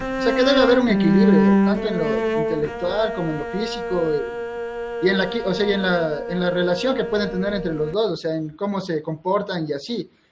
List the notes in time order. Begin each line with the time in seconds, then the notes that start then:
0.00 C4
0.88 G3
1.75 A3
2.66 A#3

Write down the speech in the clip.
O sea que debe haber un equilibrio, tanto en lo intelectual como en lo físico, y en la, o sea, y en la, en la relación que pueden tener entre los dos, o sea, en cómo se comportan y así.